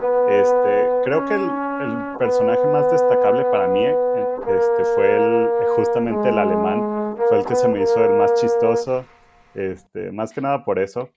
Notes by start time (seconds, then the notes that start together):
0.00 B3
1.09 C#4
2.19 B3
4.44 A#3
6.07 G#3
7.16 A#3
7.48 B3
7.75 A#3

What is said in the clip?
Este, creo que el, el personaje más destacable para mí en- este, fue el, justamente el alemán. Fue el que se me hizo el más chistoso. Este, más que nada por eso.